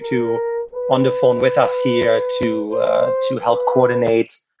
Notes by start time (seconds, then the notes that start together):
0.00 A#4
0.72 B4
2.69 C5
3.40 B4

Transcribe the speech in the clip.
to on the phone with us here to uh, to help coordinate